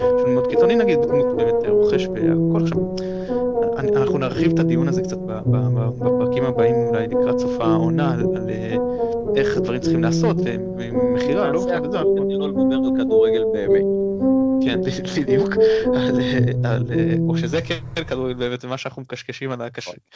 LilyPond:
\new Staff \with { instrumentName = "tuba" } { \time 4/4 \tempo 4 = 110 b4 ais4 b8 ais8 gis8 fis8 | e4 fis4 b8 ais8 gis8 fis8 | e4 fis4 b,4 b4 | ais4 b4 e4 fis4 |
b8 ais8 gis8 fis8 e4 fis4 | b2 g4 c'4 | a4 g4 c'4 fis4 | g8 a8 b4 b,4 e4 | }